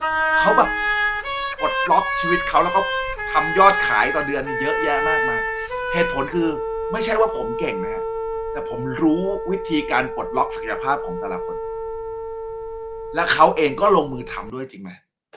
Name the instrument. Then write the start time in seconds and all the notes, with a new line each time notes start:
oboe
0.00 D#4
0.63 G#4
1.23 C#5
1.58 C5
1.90 C#5
2.53 C5
3.16 G#4
4.45 A4
5.69 B4
6.30 A4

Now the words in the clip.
เขาแบบปลดล็อกชีวิตเขาแล้วก็ทำยอดขายต่อเดือนนี่เยอะแยะมากมายเหตุผลคือไม่ใช่ว่าผมเก่งนะฮะแต่ผมรู้วิธีการปลดล็อกศักยภาพของแต่ละคนและเขาเองก็ลงมือทำด้วยจริงไหม